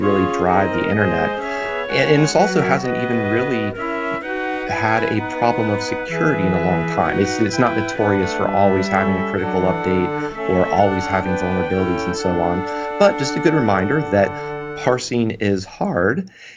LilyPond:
<<
  \new Staff \with { instrumentName = "trumpet" } { \time 4/4 \tempo 4 = 128 cis''4 dis''2 e''4 | fis''4. e''8 dis''2 | e''4 fis''4 gis''4 fis''4~ | fis''4 e''2 fis''4 |
g''4 fis''4 e''2 | fis''2 e''4 fis''4 | g''2 fis''2~ | fis''1 | }
  \new Staff \with { instrumentName = "clarinet" } { \time 4/4 gis'4. ais'8 c''4 cis''4~ | cis''4 b'8 ais'8 b'2 | ais'4 b'2.~ | b'1~ |
b'2. a'4~ | a'1 | b'4 a'2.~ | a'1 | }
  \new Staff \with { instrumentName = "saxophone" } { \time 4/4 f'4 dis'4 gis'2 | cis'4 fis'2. | e'4 fis'4 e'4 dis'4~ | dis'4 gis'2 fis'4 |
e'4 d'2 cis'4 | d'2 cis'4 d'4~ | d'4 e'4 d'2~ | d'1 | }
  \new Staff \with { instrumentName = "cello" } { \time 4/4 cis'4 c'4 gis4 cis'8 b8 | ais8 gis8 fis4 b2 | cis'4 dis'4 e'4 b4~ | b4 e2 dis'4 |
e'4 b8 a8 g2 | fis8 e8 d4 a4 d'8 cis'8 | b4 cis'4 d'2~ | d'2 d2 | }
>>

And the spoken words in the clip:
really drive the internet. And, and this also hasn't even really had a problem of security in a long time. It's it's not notorious for always having a critical update or always having vulnerabilities and so on. But just a good reminder that parsing is hard